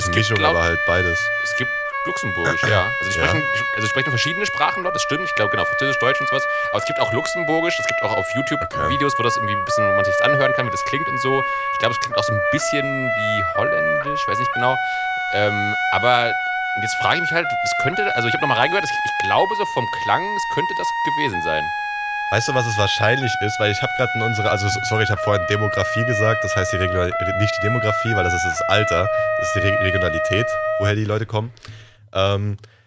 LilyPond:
\new Staff \with { instrumentName = "trumpet" } { \time 4/4 \tempo 4 = 62 d''2 cis''2~ | cis''4 d''2 e''4~ | e''4 cis''4 d''4 cis''4~ | cis''8 d''8 e''4 d''8 cis''8 fis''4~ |
fis''2 f''8 fis''8 gis''4 | ais''2 gis''2 | fis''2 dis''2 | e''4 fis''8 e''8 dis''2 | }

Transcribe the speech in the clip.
es eine gibt Mischung, laut- aber halt beides. Es gibt Luxemburgisch, ja. Also die Ja. sprechen, also die sprechen verschiedene Sprachen dort, das stimmt. Ich glaube, genau, Französisch, Deutsch und sowas. Aber es gibt auch Luxemburgisch, es gibt auch auf YouTube Okay. Videos, wo das irgendwie ein bisschen, wo man sich das anhören kann, wie das klingt und so. Ich glaube, es klingt auch so ein bisschen wie Holländisch, weiß nicht genau. Ähm, aber jetzt frage ich mich halt, es könnte, also ich habe nochmal reingehört, ich, ich glaube so vom Klang, es könnte das gewesen sein. Weißt du, was es wahrscheinlich ist? Weil ich habe gerade in unserer, also sorry, ich habe vorhin Demografie gesagt, das heißt die Regional, nicht die Demografie, weil das ist das Alter, das ist die Re Regionalität, woher die Leute kommen. Ähm,